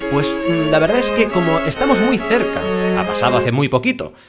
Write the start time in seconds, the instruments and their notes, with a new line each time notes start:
0.00 cello C#4, viola E4, violin G#4 C#5
0.43 cello A3, violin C#5
0.83 cello G#3, viola G#4, violin C5 D#5
1.28 cello C#4, violin C#5 E5
1.73 cello C4, viola A4, violin D#5 F#5
2.17 cello C#4, viola G#4, violin C#5 E5
2.39 violin D#5
2.58 cello F#3, viola A4
3.03 cello G#3, viola G#4, violin C5
3.25 viola F#4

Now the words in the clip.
Pues mm, la verdad es que como estamos muy cerca, ha pasado hace muy poquito,